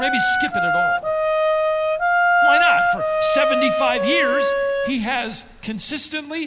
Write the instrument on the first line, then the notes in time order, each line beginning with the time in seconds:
clarinet
0.00 F#5
0.50 F5
1.02 D#5
1.99 F5
2.96 D#5
3.93 C#5